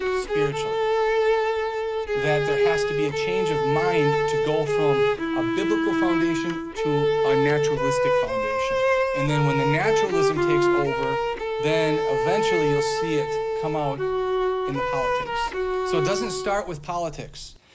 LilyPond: \new Staff \with { instrumentName = "violin" } { \time 4/4 \tempo 4 = 116 fis'8 gis'8 a'2. | gis'2 a'2~ | a'4 gis'4 e'2~ | e'4 a'2 b'4 |
c''2 ais'4 a'8 g'8 | f'4 ais'4 a'2~ | a'2. fis'4~ | fis'8 b'4 ais'8 fis'2 | }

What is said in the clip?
spiritually. That there has to be a change of mind to go from a biblical foundation to a naturalistic foundation. And then when the naturalism takes over, then eventually you'll see it come out in the politics. So it doesn't start with politics.